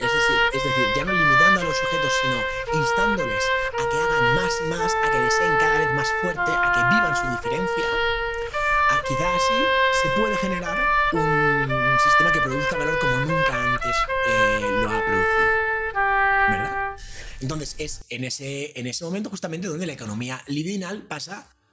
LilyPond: \new Staff \with { instrumentName = "oboe" } { \time 4/4 \tempo 4 = 113 ais'4 c''4 d''4 c''4~ | c''4 ais'4 c''4 ais'4~ | ais'4 a'2. | f'2 ais'2 |
d''4 c''2. | d''4 a'4 d''4. c''8 | b'4 c''8 d''8 e''8 c''4 b'8 | a'2 g'2 | }